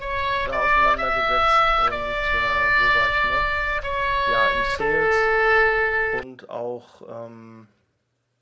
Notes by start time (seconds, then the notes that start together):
0.00 C#5
0.52 D5
0.97 E5
1.91 D5
3.83 C#5
4.79 A4